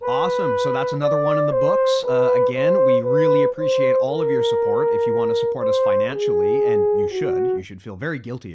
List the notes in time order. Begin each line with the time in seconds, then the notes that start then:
0.01 B4
1.00 D5
1.51 C5
2.03 B4
2.54 C5
3.02 B4
3.57 C5
4.07 A#4
5.58 C5
6.09 G#4
7.10 F#4